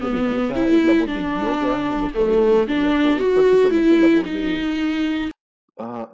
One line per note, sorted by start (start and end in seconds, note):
0.00 0.53 B3
0.55 1.06 E4
1.06 2.12 D4
2.14 2.67 A3
2.67 3.19 D4
3.19 3.70 F#4
3.70 4.23 E4
4.25 5.30 D#4